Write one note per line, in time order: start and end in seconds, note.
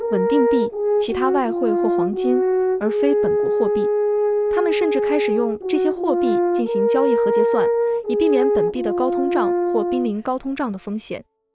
0.00 0.70 A#4
0.72 1.07 G#4
1.08 1.42 F#4
1.43 2.12 F4
2.12 2.80 F#4
2.80 5.59 G#4
5.61 5.95 F#4
5.95 6.65 F4
6.65 8.03 A#4
8.03 8.73 G#4
8.74 10.14 F4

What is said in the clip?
稳定币、其他外汇或黄金，而非本国货币。他们甚至开始用这些货币进行交易和结算，以避免本币的高通胀或濒临高通胀的风险。